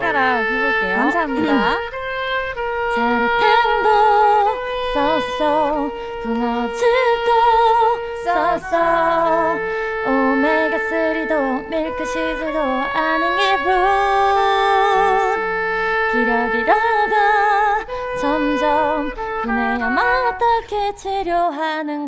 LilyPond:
\new Staff \with { instrumentName = "oboe" } { \time 4/4 \tempo 4 = 94 a'2 ais'4 c''4 | ais'2. b'4~ | b'4 ais'2.~ | ais'4. fis'4 a'4.~ |
a'2~ a'8 b'4 cis''8~ | cis''2~ cis''8 a'4.~ | a'1 | b'2 a'8 g'8 fis'4 | }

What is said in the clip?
가락 해볼게요. 감사합니다. 자라탕도 so so 붕어즙도 so so 오메가3도 밀크시슬도 아닌 기분. 기력 잃어가 점점 그네야만 어떻게 치료하는